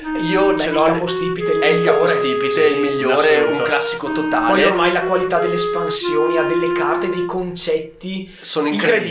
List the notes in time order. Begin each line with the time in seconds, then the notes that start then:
0.00 D#4
0.67 E4
1.04 F#4
1.37 G#4
3.34 A#4
4.02 D#4
4.70 F4
4.97 F#4
5.33 G#4
6.00 F4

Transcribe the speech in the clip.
Io Beh, ce il l'ho. capostipite è il è il migliore. capostipite, Sì, è il migliore, un classico totale. Poi ormai la qualità delle espansioni, ha delle carte, dei concetti. sono incredibili.